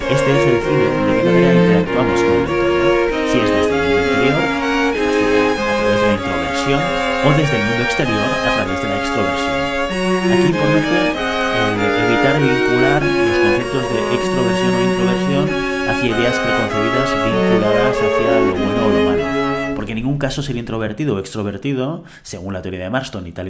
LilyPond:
<<
  \new Staff \with { instrumentName = "violin" } { \time 4/4 \tempo 4 = 97 cis''4 c''2 ais'4 | cis''4 dis''4 f''4. fis''8 | gis''2 f''2 | g''4 gis''4 f''2 |
ais''4 gis''4 fis''4 f''4 | fis''4 gis''4 ais''2~ | ais''4 gis''4 fis''4 e''4 | dis''4 cis''4 dis''4 e''4 | }
  \new Staff \with { instrumentName = "violin" } { \time 4/4 c''8 ais'4. a'4 f'4 | ais'4. gis'4. ais'4 | gis'4 c''4 cis''2~ | cis''4 dis''4 cis''2~ |
cis''4 c''8 d''8 dis''4 ais'4~ | ais'4 cis''2.~ | cis''2 dis''4 cis''4~ | cis''8 c''8 cis''8 cis'8 gis'2 | }
  \new Staff \with { instrumentName = "viola" } { \time 4/4 cis'8 f'8 fis'8 c'8 f'8 dis'8 cis'4 | f'4 dis'4 cis'8 c'8 cis'4 | dis'4 gis'2. | ais'4 gis'2. |
fis'8 f'8 dis'4 gis'2 | fis'4 f'4 fis'2~ | fis'2 gis'2 | a'8 gis'4 fis'8 c'4 cis'4 | }
  \new Staff \with { instrumentName = "cello" } { \time 4/4 ais4 dis4 f4 ais,4 | ais4 c'4 cis'4 ais4 | c'4 gis4 cis'4 c'4 | ais4 c'4 cis'2 |
fis4 gis8 ais8 c'4 d'4 | dis'4 cis'8 b8 ais8 gis8 fis4~ | fis4 cis'4 c'4 cis'4 | fis8 gis8 a4 gis4 cis4 | }
>>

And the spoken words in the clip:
Este eje define de qué manera interactuamos con el entorno, si es desde el mundo interior hacia a través de la introversión o desde el mundo exterior a través de la extroversión. Aquí importante el evitar vincular los conceptos de extroversión o introversión hacia ideas preconcebidas vinculadas hacia lo bueno o lo malo. Porque en ningún caso ser introvertido o extrovertido, según la teoría de Marston y tal